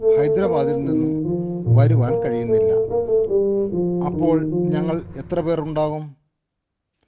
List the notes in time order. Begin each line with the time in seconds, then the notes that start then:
0.00 A3
0.41 A#3
0.83 D#3
1.24 F3
1.65 A#2
2.06 A#3
2.47 A3
2.89 A#3
3.06 A3
3.28 G3
3.71 F3
4.13 D#3
4.50 F3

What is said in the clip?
ഹൈദരാബാദിൽ നിന്നും വരുവാൻ കഴിയുന്നില്ല. അപ്പോൾ ഞങ്ങൾ എത്ര പേരുണ്ടാകും?